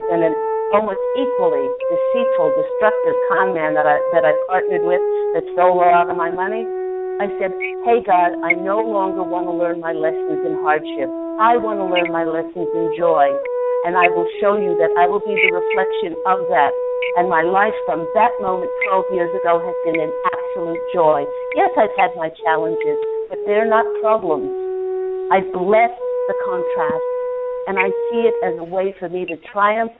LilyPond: \new Staff \with { instrumentName = "horn" } { \time 4/4 \tempo 4 = 67 a'4 b'4 c''4 b'4 | c''4 gis'4 fis'2~ | fis'4 e'2 fis'4 | e'2 a'8 cis''8 b'8 a'8 |
gis'4 a'4 b'2~ | b'1~ | b'4 a'4 gis'4 fis'4~ | fis'4 b'2 ais'4 | }